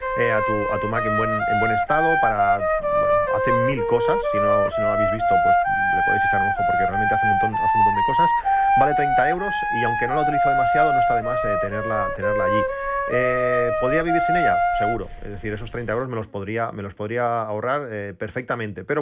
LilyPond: \new Staff \with { instrumentName = "flute" } { \time 4/4 \tempo 4 = 128 c''2 dis''4 f''4 | g''4 f''8 dis''8 d''4 c''4 | ais'4 d''4 e''4 f''4 | g''2 f''8. g''4~ g''16 |
a''4 ais''4 g''4 fis''4 | gis''4. fis''8 f''2 | dis''4 cis''4 c''4 cis''4 | dis''2 f''2 | }